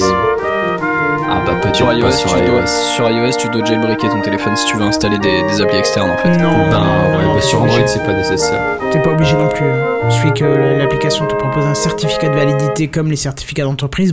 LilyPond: <<
  \new Staff \with { instrumentName = "trumpet" } { \time 4/4 \tempo 4 = 150 d''4 dis''4 f''4 g''4~ | g''4 f''2.~ | f''4 g''4 ais''4 gis''4 | g''8 gis''8 ais''4 dis''4 gis''4 |
g''4 gis''4 ais''4 gis''4 | g''4 f''4 dis''4 f''4~ | f''2 dis''2 | c''2 dis''2 | }
  \new Staff \with { instrumentName = "horn" } { \time 4/4 ais'1~ | ais'1~ | ais'1~ | ais'8. b'16 cis''4 c''2 |
ais'4 c''4 cis''4 c''4 | ais'4. gis'8 g'4 c''4 | ais'4. gis'8 g'4 ais'4 | gis'4. ais'8 c''2 | }
  \new Staff \with { instrumentName = "trombone" } { \time 4/4 f'4 g'4 f'2 | dis'4 d'2.~ | d'4 dis'4 f'8 dis'8 f'4 | dis'8 f'8 g'4 gis'4 dis'4~ |
dis'1~ | dis'4 d'4 dis'2~ | dis'8 c'8 d'4 ais4 dis'4~ | dis'2 gis'2 | }
  \new Staff \with { instrumentName = "tuba" } { \time 4/4 ais8 a8 g8 f8 dis8 d8 dis8 f8 | g8 dis8 ais2.~ | ais4 dis'4 d'2 | dis'4 dis4 gis8 ais8 c'8 cis'8 |
dis'8 cis'16 d'16 c'8 ais8 gis8 g8 gis4 | dis4 ais4 c'8 ais8 gis4 | ais4 ais,4 dis4 g4 | gis1 | }
>>